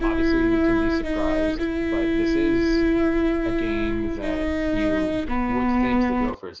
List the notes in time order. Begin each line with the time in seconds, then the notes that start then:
0.00 E4
1.03 D#4
1.58 E4
4.21 D#4
5.28 B3